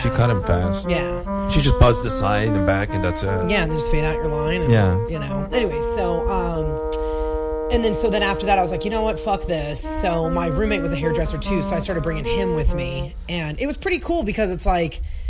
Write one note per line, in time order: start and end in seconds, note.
0.01 0.20 C4
0.20 0.41 B3
0.41 0.61 A3
0.61 0.81 G3
0.82 1.23 F3
1.24 1.64 G3
1.64 2.05 B3
2.06 2.44 C4
2.44 2.85 D4
2.88 3.25 D#4
3.25 3.65 A3
3.67 5.10 A#3
5.13 5.27 G#3
5.27 5.47 G3
5.50 5.69 D#3
5.69 6.51 A#3
6.52 9.78 D#3
9.83 10.21 D#4
10.21 10.62 C4
10.62 11.00 C#4
11.00 11.20 A#3
11.23 11.43 G#3
11.43 11.84 G3
11.86 12.22 G#3
12.22 12.63 A#3
12.67 13.08 F3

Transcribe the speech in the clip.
she cut him fast. yeah, She just buzzed the side and back, and that's it. yeah, and then just fade out your line. And, Yeah. you know. Anyway, so um, and then so then after that, I was like, you know what, fuck this. So my roommate was a hairdresser too, so I started bringing him with me, and it was pretty cool because it's like.